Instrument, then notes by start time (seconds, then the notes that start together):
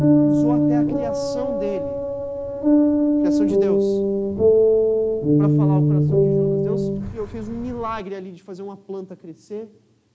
tuba
0.00 D4
0.90 C#4
2.62 D4
3.49 G3
4.37 A3
5.22 D3
6.11 G3